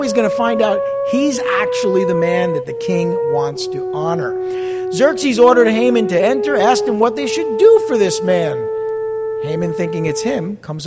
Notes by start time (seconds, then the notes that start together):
0.00 C#5
1.32 B4
2.67 A#4
3.52 F#4
5.29 E4
5.72 F#4
6.15 G#4
7.06 A4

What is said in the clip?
he's going to find out he's actually the man that the king wants to honor. Xerxes ordered Haman to enter, asked him what they should do for this man. Haman, thinking it's him, comes